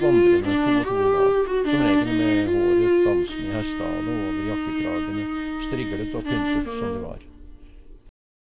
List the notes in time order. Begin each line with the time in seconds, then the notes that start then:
0.00 F4
0.45 D4
0.84 G4
1.47 F#4
1.64 D4
2.05 D#4
2.46 F4
3.29 D#4
6.25 D4
6.65 A#3